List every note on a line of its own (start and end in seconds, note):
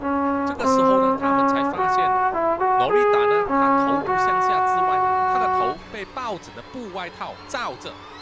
0.00 0.57 C#4
0.62 1.18 C4
1.18 1.76 C#4
1.77 2.33 F#4
2.33 2.59 E4
2.59 2.88 F#4
2.88 3.45 G#4
3.48 4.05 C#4
4.06 5.77 F#4